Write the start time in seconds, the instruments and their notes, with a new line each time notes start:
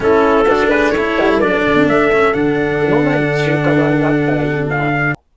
0.00 tuba A3, cello C#4, horn E4, trumpet A4
0.45 cello D4, horn F#4
0.70 horn G#4, trumpet B4
0.90 horn A4, trumpet C#5
0.97 cello E4
1.19 tuba G3
1.39 tuba F#3, cello D4, trumpet D5
1.66 tuba D3
1.86 tuba A3, trumpet E5
2.12 cello C#4
2.33 tuba D3, cello D4, trumpet F#5
4.69 trumpet F5